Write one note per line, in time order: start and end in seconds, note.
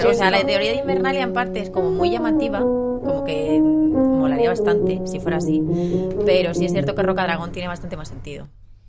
0.00 0.20 A#3
0.20 0.42 F#3
0.42 0.85 C#4
0.87 1.74 F#3
1.75 1.97 F#4
1.99 2.17 F4
2.17 2.35 D#4
2.35 2.57 C#4
2.57 3.00 B3
3.03 3.47 C#4
3.47 3.91 D#4
3.94 4.36 C4
4.36 4.56 A#3
4.56 4.78 G#3
4.81 5.24 F#3
5.26 5.43 F3
5.43 5.65 D#3
5.68 5.90 F3
5.91 6.13 F#3
6.16 6.30 G#3
6.30 6.52 F#3
6.55 6.76 F3
6.76 6.97 C#3
6.97 7.41 F#3